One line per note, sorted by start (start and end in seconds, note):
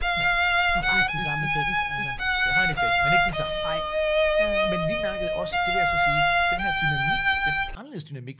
0.01 0.82 F5
0.82 1.08 F#5
1.08 2.18 G#5
2.18 2.73 F#5
2.76 3.31 F5
3.33 5.51 D#5
5.51 6.58 F5
6.58 7.68 G5